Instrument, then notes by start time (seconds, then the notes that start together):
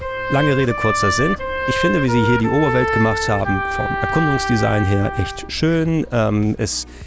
oboe
0.00 C5
0.67 D5
1.39 C5
2.07 A#4
2.43 A4
3.43 G4